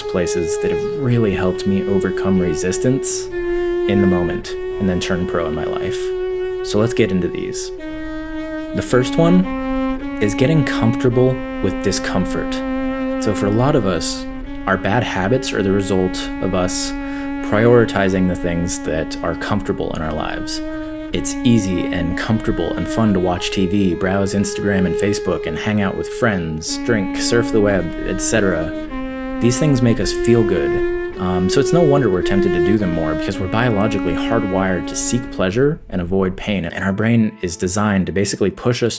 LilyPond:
\new Staff \with { instrumentName = "viola" } { \time 4/4 \tempo 4 = 54 gis'4 fis'2 f'4 | fis'2. dis'4 | cis'8 c'8 cis'4 c'2~ | c'4 cis'2.~ |
cis'2 dis'4 cis'4 | dis'4 gis'2. | cis'4 dis'4 c'4 f'4 | fis'4 f'8 dis'8 cis'2 | }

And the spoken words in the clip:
places that have really helped me overcome resistance in the moment and then turn pro in my life. So let's get into these. The first one is getting comfortable with discomfort. So, for a lot of us, our bad habits are the result of us prioritizing the things that are comfortable in our lives. It's easy and comfortable and fun to watch TV, browse Instagram and Facebook, and hang out with friends, drink, surf the web, etc. These things make us feel good. Um, so it's no wonder we're tempted to do them more because we're biologically hardwired to seek pleasure and avoid pain, and our brain is designed to basically push us